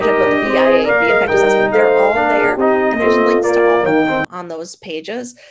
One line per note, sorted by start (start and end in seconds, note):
0.00 0.20 D#4
0.00 0.64 G4
0.00 0.43 A#4
0.00 0.84 D#5
0.22 0.44 D4
0.45 0.86 C4
0.45 0.84 C5
0.64 0.84 G#4
0.84 1.06 A#3
0.84 1.27 A#4
0.84 1.05 D5
0.84 1.27 F5
1.06 1.28 G#3
1.06 1.27 D#5
1.27 1.72 G3
1.27 2.13 D#4
1.27 1.70 A#4
1.27 1.70 G5
1.71 2.13 A3
1.71 2.16 C5
1.71 2.57 F5
2.13 2.56 A#3
2.13 2.58 D4
2.13 2.35 A#4
2.35 2.54 G#4
2.54 2.99 C4
2.54 2.99 D#4
2.54 2.97 G4
2.54 3.43 D#5
2.99 3.44 A3
2.99 3.42 C4
2.99 3.87 F4
3.42 4.06 A#3
3.42 3.84 A#3
3.42 3.85 D5
3.84 4.25 D#3
3.84 4.25 D#4
3.84 4.25 G5
4.07 4.25 C4